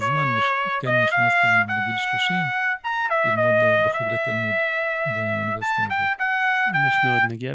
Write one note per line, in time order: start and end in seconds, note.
0.00 0.84 C#5
0.85 1.11 D#5
1.11 1.67 F5
1.67 2.80 F#5
2.83 3.09 A#5
3.09 3.36 E5
3.36 3.93 D#5
3.93 5.60 E5
5.60 5.89 A5
5.89 6.17 G5
6.19 6.73 F#5
6.73 7.29 G5